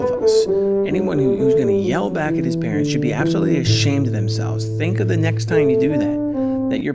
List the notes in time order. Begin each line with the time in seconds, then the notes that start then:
0.00 B3
0.20 A3
0.46 G3
0.90 F#3
1.15 G3
1.38 A3
1.62 G3
1.83 F#3
2.25 E3
2.70 D3
3.18 E3
3.65 A2
5.50 A3
5.89 D4
6.33 C4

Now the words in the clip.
of us, anyone who, who's going to yell back at his parents should be absolutely ashamed of themselves. Think of the next time you do that, that your